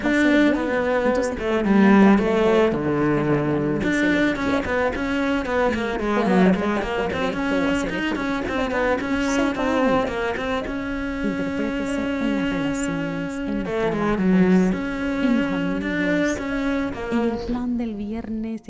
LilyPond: \new Staff \with { instrumentName = "cello" } { \time 4/4 \tempo 4 = 110 d'4 b4. a8 g4 | a4 d2 d'4 | cis'8 b8 cis'4 b8 ais8 gis8 fis8 | gis8 ais8 c'8 cis'4 dis'8 cis'8 c'8 |
b8 cis'4 c'4 ais8 c'8 cis'8~ | cis'1~ | cis'4 a8 gis8 fis4 cis'4~ | cis'4 d'4 cis'4 ais4 | }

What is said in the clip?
va a ser buena. Entonces por mientras elijo esto porque es que en realidad no, ni sé lo que quiero. Y puedo de repente acoger esto o hacer esto porque es que en verdad no sé para dónde. Interprétese en las relaciones, en los trabajos, en los amigos, en el plan del viernes,